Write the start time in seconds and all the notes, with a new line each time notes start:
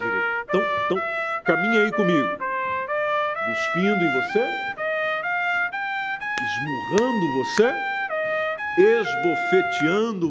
0.00 A#4
0.48 D5
0.94 E5
1.44 F5
1.91 D5
2.39 C5
2.87 D5
3.35 E5
3.82 F5
4.27 G5
4.76 D#5
5.22 F5
5.71 G5
6.19 G#5
6.66 A#5
7.62 G5
8.09 D#5
8.57 G#5
9.03 F5